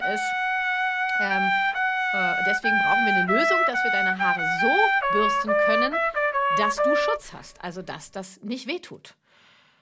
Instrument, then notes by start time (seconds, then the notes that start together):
trumpet
0.00 F#5
1.30 G5
1.74 F#5
2.63 G5
3.27 E5
3.72 F#5
4.18 G5
4.38 F#5
4.58 G5
5.01 C#5
5.47 D5
5.91 E5
6.14 D5
6.32 C#5
6.77 D5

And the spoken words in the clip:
ist. Ähm, äh, deswegen brauchen wir eine Lösung, dass wir deine Haare so bürsten können, dass du Schutz hast, also dass das nicht wehtut.